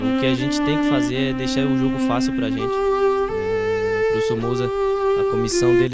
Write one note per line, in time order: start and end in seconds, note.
0.00 0.37 C4
0.39 1.12 D4
1.13 2.58 C4
2.58 3.28 G4
3.28 4.38 A4
4.41 5.51 G4
5.51 5.87 F4